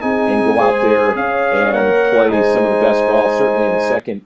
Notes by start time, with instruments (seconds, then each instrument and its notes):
0.00 tuba C4, trombone D#4, horn G#4, trumpet G#5
0.58 tuba G#3, trombone G#4, horn C5
1.15 tuba C#4, horn C#5, trumpet F5
1.71 tuba A#3, trombone A#4, trumpet F#5
2.28 tuba G#3, trombone D#4, horn C5, trumpet G#5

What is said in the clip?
and go out there and play some of the best golf, certainly in the second